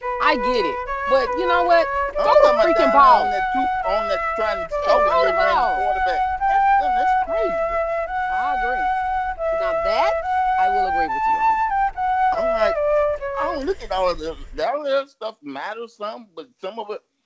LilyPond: \new Staff \with { instrumentName = "flute" } { \time 4/4 \tempo 4 = 141 b'2 cis''4 b'4 | cis''4 d''4 e''4 fis''4~ | fis''4 e''2 d''4 | e''4 fis''2 g''4 |
fis''4 e''2 fis''4~ | fis''2 e''2 | fis''4. g''8 a''4. g''8 | fis''4 e''4 d''4 cis''4 | }